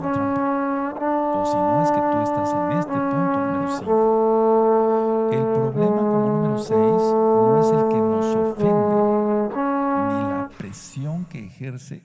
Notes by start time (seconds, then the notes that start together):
0.00 C#4
0.96 D4
2.86 C#4
3.82 A3
5.72 G#3
6.65 A3
8.55 G#3
9.54 C#4